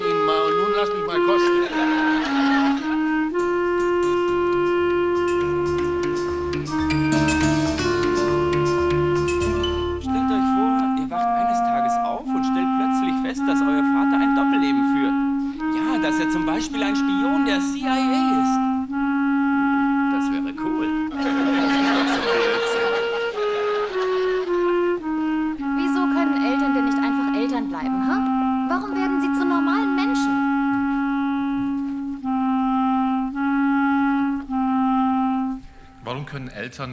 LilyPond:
\new Staff \with { instrumentName = "clarinet" } { \time 4/4 \tempo 4 = 54 gis'4 f'8 dis'8 cis'8 dis'8 f'4~ | f'2 dis'4 f'4~ | f'4 c'4 ais4 c'4 | cis'2 dis'4 cis'4 |
c'4 cis'4. dis'8 cis'4 | ais'4 gis'8 fis'8 f'8 dis'8 cis'4~ | cis'4 c'4 cis'2~ | cis'4 c'4 cis'4 c'4 | }